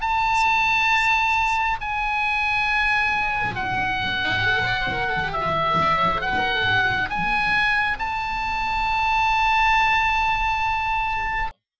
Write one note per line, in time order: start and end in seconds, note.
0.00 1.76 A5
1.80 3.55 G#5
3.55 5.31 F#5
5.32 6.20 E5
6.20 7.09 F#5
7.09 7.97 G#5
7.99 11.51 A5